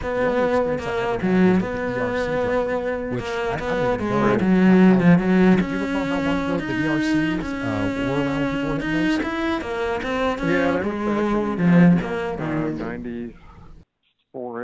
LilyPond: \new Staff \with { instrumentName = "cello" } { \time 4/4 \tempo 4 = 150 b2 ais4 fis4 | b1 | ais4 b4 gis4 fis4~ | fis8 f8 fis4 cis'2~ |
cis'8 dis'2 cis'4.~ | cis'2 dis'4 e'4 | ais4 c'4 cis'4 gis4~ | gis4 f4 ais4 dis4 | }